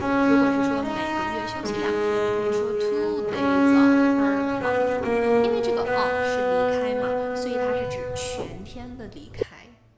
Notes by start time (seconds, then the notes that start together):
0.00 C#4
0.83 D#4
1.63 G#3
3.34 C#4
4.61 B3
5.04 A#3
5.85 B3